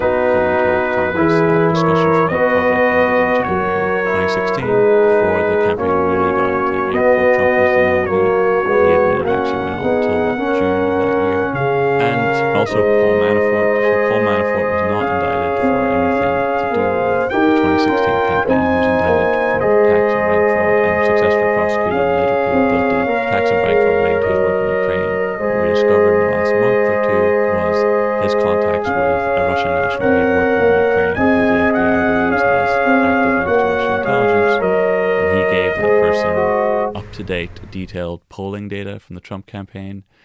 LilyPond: <<
  \new Staff \with { instrumentName = "trumpet" } { \time 4/4 \tempo 4 = 52 b'4. cis''8 dis''4 cis''4 | b'4 cis''4 dis''4 cis''4 | fis''2 f''4 dis''4~ | dis''4 f''2 g''4 |
gis''4 dis''2 f''4~ | f''4 dis''2.~ | dis''4 f''4 fis''4 gis''8 fis''8 | f''4 fis''8 f''8 dis''2 | }
  \new Staff \with { instrumentName = "horn" } { \time 4/4 fis'4 gis'8 ais'8 b'4 ais'4 | gis'4 fis'2.~ | fis'8 gis'8 ais'4 gis'8 ais'8 c''4~ | c''4 cis''4. c''8 ais'4 |
c''2. cis''4~ | cis''2 c''2~ | c''4 cis''2 dis''4 | cis''2. c''4 | }
  \new Staff \with { instrumentName = "trombone" } { \time 4/4 dis'4 e'4 fis'4. e'8 | dis'4 cis'4 b4 ais8 b8 | cis'8 dis'8 cis'2 dis'4 | gis'2. g'8 f'8 |
dis'4 gis'2. | ais'2 gis'2~ | gis'2 ais'4 gis'4~ | gis'4 fis'8 gis'8 ais'4 gis'8 fis'8 | }
  \new Staff \with { instrumentName = "tuba" } { \time 4/4 b4 e4 b4 fis4 | gis4 ais4 b4 fis8 gis8 | ais8 b8 cis'4 cis4 gis4~ | gis4 cis'8 c'8 cis'8 ais8 dis'8 cis'8 |
c'8 ais8 gis2 cis'8 c'8 | ais8 gis8 fis4 gis2~ | gis4 cis'4 c'8 ais8 c'4 | cis'8 c'8 ais8 gis8 fis4 gis4 | }
>>